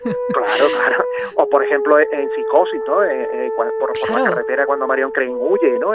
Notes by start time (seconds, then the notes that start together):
0.00 B4
1.31 G#4
1.95 A4
5.24 B4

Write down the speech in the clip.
Claro, claro. O por ejemplo en Psicosis, ¿no? Eh, eh, por, la carretera cuando Marion Crane huye, ¿no?